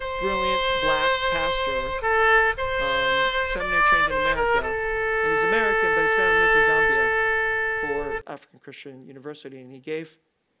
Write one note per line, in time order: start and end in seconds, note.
0.00 2.01 C5
2.01 2.53 A4
2.57 3.58 C5
3.58 4.10 D5
4.10 4.35 C5
4.35 4.61 A#4
4.62 8.21 A4